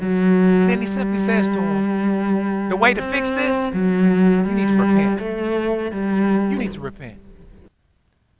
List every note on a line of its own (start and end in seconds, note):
0.00 0.73 F#3
0.73 2.95 G3
2.98 3.72 C4
3.72 4.44 F#3
4.44 5.18 G3
5.19 5.91 A3
5.91 6.65 G3